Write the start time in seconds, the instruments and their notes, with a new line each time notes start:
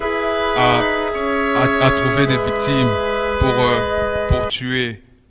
0.00 bassoon E4, clarinet G#4, oboe B4, flute E5
0.57 bassoon D#4
1.13 bassoon C#4, oboe C#5
2.24 bassoon G#3, oboe B4
3.42 flute D#5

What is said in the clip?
à, à à trouver des victimes pour euh, pour tuer?